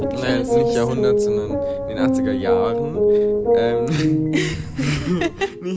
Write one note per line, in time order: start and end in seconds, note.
0.00 0.25 C#4
0.26 0.48 C4
0.48 0.96 A#3
0.96 1.45 G#3
1.49 1.97 C#4
1.97 2.44 C4
2.44 2.94 A#3
2.94 3.43 G#3
3.44 3.94 A#3
3.95 4.44 D#3